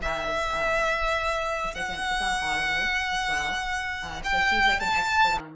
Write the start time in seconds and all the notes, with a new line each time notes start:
0.02 E5
1.74 F#5
4.24 G5
4.80 A5